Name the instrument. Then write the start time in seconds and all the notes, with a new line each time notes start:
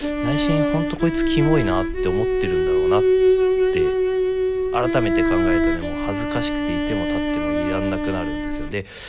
viola
0.01 D4
0.99 E4
1.94 F#4
4.83 E4
5.81 D4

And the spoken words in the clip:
内心ほんとこいつキモいなって思ってるんだろうなって改めて考えるとねもう恥ずかしくていても立ってもいらんなくなるんですよ。で